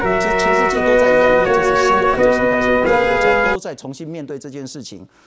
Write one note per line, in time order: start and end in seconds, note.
0.00 0.73 F#3
0.00 2.83 F#4
0.00 0.71 A#4
0.00 0.75 E5
0.74 1.44 B3
0.74 1.44 B4
0.74 1.45 D#5
1.44 2.16 A#3
1.44 2.15 C#5
1.44 2.16 C#5
2.16 2.86 B3
2.16 3.56 B4
2.16 2.85 D#5
2.85 3.19 A#3
2.85 3.56 G#4
2.85 3.55 F5
3.19 3.55 G#3